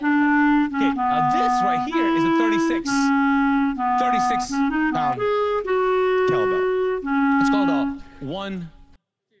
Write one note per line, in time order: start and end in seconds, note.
0.00 0.70 D4
0.70 0.93 C#4
0.95 1.89 B3
1.89 2.82 E4
2.83 3.75 C#4
3.75 4.46 B3
4.48 4.69 C#4
4.69 4.91 D#4
4.91 5.15 B3
5.16 5.63 G#4
5.64 7.02 F#4
7.02 7.96 C#4